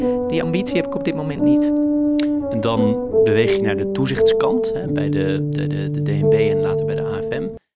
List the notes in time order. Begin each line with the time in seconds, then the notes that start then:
0.00 B3
0.67 C#4
1.38 D4
2.40 C#4
2.75 B3
3.11 A3
3.43 G3
4.16 A3
4.83 D3
6.20 A3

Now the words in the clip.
die ambitie heb ik op dit moment niet. En dan beweeg je naar de toezichtskant hè, bij de, de, de, de DNB en later bij de AFM.